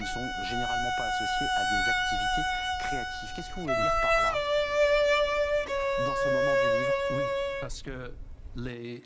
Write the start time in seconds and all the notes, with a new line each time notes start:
0.00 F#5
3.67 E5
4.33 D5
5.67 C#5